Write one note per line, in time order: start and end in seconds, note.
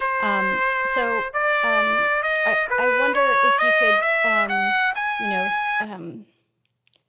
0.00 1.33 C5
1.33 2.22 D5
2.23 2.67 D#5
2.70 3.14 B4
3.14 3.58 C#5
3.58 4.01 D#5
4.01 4.46 E5
4.48 4.93 F#5
4.95 5.85 G#5